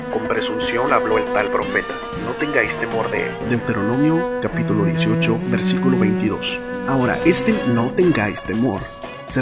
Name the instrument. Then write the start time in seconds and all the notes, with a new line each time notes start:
cello
0.00 B3
1.79 A#3
3.58 B3
4.52 E3
5.39 F#3
6.27 B3